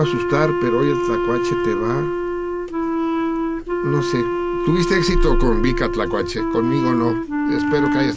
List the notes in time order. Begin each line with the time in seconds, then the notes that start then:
0.00 F4
2.69 E4
3.66 F4
6.34 E4
7.26 D4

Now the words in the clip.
asustar, pero hoy el tlacuache te va. No sé. Tuviste éxito con Vika Tlacuache, conmigo no. Espero que hayas